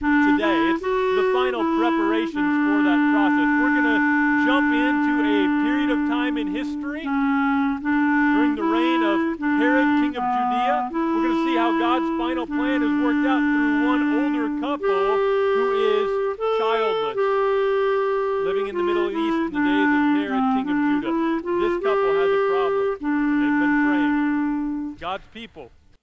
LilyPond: \new Staff \with { instrumentName = "clarinet" } { \time 4/4 \tempo 4 = 77 d'8 e'8 fis'4 e'4 d'4~ | d'1~ | d'4 cis'4 d'4 e'4 | d'4 b4 e'2 |
d'2. g'4~ | g'4 a'4 g'2 | f'8 e'8 d'4 c'8 d'8 e'8 f'8 | g'4. d'2~ d'8 | }